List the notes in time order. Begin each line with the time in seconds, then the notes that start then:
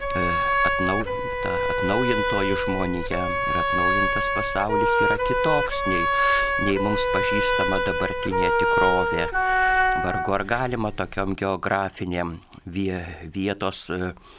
0.00 C#5
1.05 B4
3.10 C#5
4.68 A#4
5.17 B4
5.69 C#5
6.74 B4
8.30 A#4
9.32 F#4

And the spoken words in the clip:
atnau, ta atnaujintoji žmonija ir atnaujintas pasaulis yra kitoks nei, nei mums pažįstama dabartinė tikrovė. Vargu ar galima tokiam geografiniam vietos, e,